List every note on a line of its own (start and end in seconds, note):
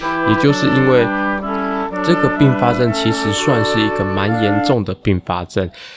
0.00 0.46 E3
0.00 0.47 E4
0.00 0.46 G4
0.00 0.45 B4
0.45 0.93 F#3
0.45 1.41 D4
0.45 0.94 A4
0.45 0.93 D5
0.93 1.88 G3
0.93 1.41 G4
0.93 1.40 B4
1.41 1.89 C#4
1.41 1.89 E4
1.41 1.91 A4
1.90 2.36 F#3
1.90 2.85 D4
1.90 2.39 A4
1.90 2.35 D5
2.35 2.83 G3
2.35 2.86 B4
2.35 3.07 E5
2.84 3.32 A3
2.84 3.33 C#4
2.84 4.73 A4
3.10 4.27 D5
3.32 4.27 D3
3.32 4.28 F#4
4.27 4.73 D4
4.27 4.73 F5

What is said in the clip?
也就是因为这个并发症其实算是一个蛮严重的并发症。